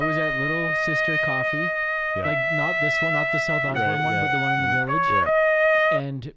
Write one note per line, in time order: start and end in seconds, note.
0.00 2.22 D#5
2.22 3.72 E5
3.74 4.87 F#5
4.87 5.25 C#5
5.25 6.00 D#5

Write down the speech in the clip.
was at Little Sister Coffee. Yeah. Like not this one, not the South Osborne Right, one, yeah. but the one in the mm-hmm. village. Yeah. And